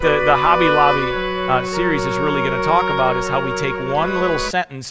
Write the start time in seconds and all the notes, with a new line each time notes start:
0.00 B3 F#4 B4 D5
1.10 F#3 C#5
1.72 A#4
3.95 G#3 B4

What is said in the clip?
the, the Hobby Lobby uh, series is really going to talk about is how we take one little sentence